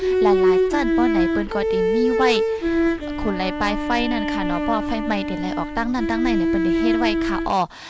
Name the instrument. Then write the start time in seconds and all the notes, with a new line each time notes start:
viola
0.00 F#4
0.70 E4
1.50 A4
2.61 E4
2.99 D4
5.98 E4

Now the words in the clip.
หลายๆจันป้อไหนเปิ้นก็ติมีไว้คนไหลปลายไฟนั่นค่ะเนาะป้อไฟใหม่เด็ดไหลออกตั้งนั้นตั้งในเนี่ยเปิ้นได้เฮ็ดไว้ค่ะอ๋อ